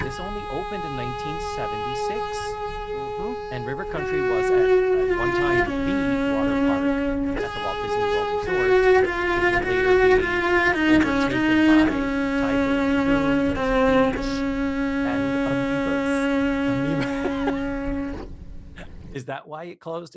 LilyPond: \new Staff \with { instrumentName = "cello" } { \time 4/4 \tempo 4 = 106 gis'1~ | gis'2. fis'4~ | fis'4 f'4 cis'2~ | cis'4 gis'2 fis'4 |
f'4 fis'4 f'4 dis'8 cis'8 | dis'4 cis'2. | c'4 cis'2.~ | cis'1 | }